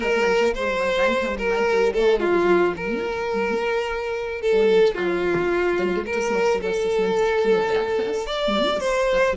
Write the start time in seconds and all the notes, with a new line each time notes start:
0.00 A#4
0.54 C5
1.38 A#4
1.93 A4
2.19 F4
2.76 A#4
4.41 A4
4.94 F4
6.06 A#4
6.61 A4
8.26 D5
8.80 C5